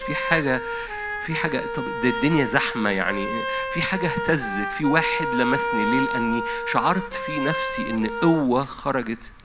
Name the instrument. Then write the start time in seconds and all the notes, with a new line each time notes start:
oboe
0.00 C5
0.44 A#4
0.88 G#4
1.30 A#4
3.04 C5
3.93 A#4
4.39 G4
4.82 A#4
7.10 C5
8.00 A#4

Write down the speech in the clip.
في حاجة في حاجة طب ده الدنيا زحمة يعني في حاجة اهتزت في واحد لمسني ليه؟ لأني شعرت في نفسي إن قوة خرجت